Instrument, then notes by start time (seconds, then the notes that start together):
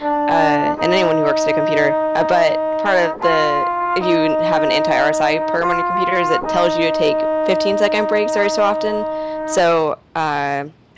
trombone
0.00 D4
0.77 D#4
3.22 F4
4.00 D#4
5.62 F4
6.44 D#4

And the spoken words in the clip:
uh, and anyone who works at a computer. Uh, but part of the if you have an anti RSI program on your computer, is it tells you to take 15 second breaks every so often. So uh,